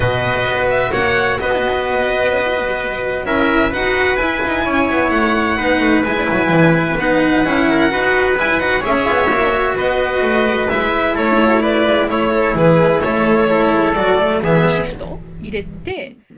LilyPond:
<<
  \new Staff \with { instrumentName = "violin" } { \time 4/4 \tempo 4 = 129 dis''4. e''8 fis''4 dis''4~ | dis''2. e''4 | fis''4 gis''2 fis''4~ | fis''4 gis''2 fis''4~ |
fis''2 gis''8 fis''8 e''4~ | e''4 dis''2 e''4 | cis''4 d''4 cis''4 b'4 | cis''2 d''4 e''4 | }
  \new Staff \with { instrumentName = "trumpet" } { \time 4/4 b'2 cis''4 b'4~ | b'2. ais'4 | b'2 cis''2 | b'1~ |
b'8 ais'8 b'2 cis''4~ | cis''4 b'2. | a'4 b'4 e'2~ | e'4 a'2 gis'4 | }
  \new Staff \with { instrumentName = "cello" } { \time 4/4 fis'1~ | fis'2. e'4 | fis'4 e'2. | dis'4 e'2 dis'4 |
e'4 fis'4 e'8 fis'8 gis'4 | fis'2. e'4~ | e'2~ e'8 a'8 gis'4 | a'4 e'4 fis'8 a8 b4 | }
  \new Staff \with { instrumentName = "double bass" } { \time 4/4 b,4 b4 ais4 b4~ | b2. cis'4 | dis'4 e'8 dis'8 cis'8 b8 a4 | b8 a8 gis8 fis8 e4 b4 |
cis'4 dis'4 e'8 dis'8 cis'8 b8 | ais4 b4 a4 gis4 | a4. gis8 a4 e4 | a4. gis8 fis4 e4 | }
>>